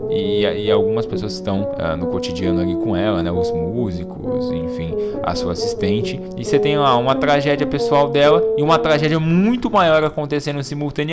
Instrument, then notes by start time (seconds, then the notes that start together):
tuba
0.00 A3
0.22 G#3
0.64 A3
1.11 F#3
1.56 C#4
2.00 B3
2.42 E4
3.33 A#3
3.75 F#3
4.24 B3
4.89 G#3
5.13 C#4
5.33 B3
5.56 A#3
5.76 G#3
5.99 F#3
6.44 G#3
6.87 A#3
7.11 C4
7.33 C#4
7.56 C4
7.76 A#3
8.24 A3
8.67 A#3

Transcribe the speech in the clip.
E, e algumas pessoas estão uh, no cotidiano ali com ela, né? Os músicos, enfim, a sua assistente. E você tem lá uma tragédia pessoal dela e uma tragédia muito maior acontecendo simultâneo